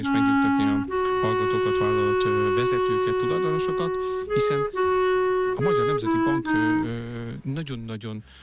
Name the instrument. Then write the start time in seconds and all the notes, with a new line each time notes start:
clarinet
0.00 C#4
0.87 F#4
4.26 G#4
4.73 F#4
5.57 G#4
6.01 E4
6.42 D#4